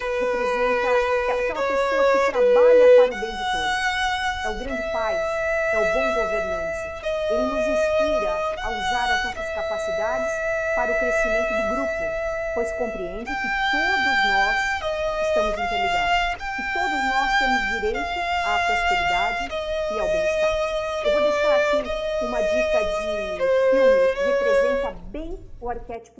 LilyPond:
\new Staff \with { instrumentName = "violin" } { \time 4/4 \tempo 4 = 77 b'2 cis''4 b'4 | fis''2 e''2~ | e''4 dis''2 fis''4 | e''1~ |
e''4 g''2 dis''4 | f''4 g''2 f''4~ | f''4 dis''2 d''4 | dis''2 c''4 cis''4 | }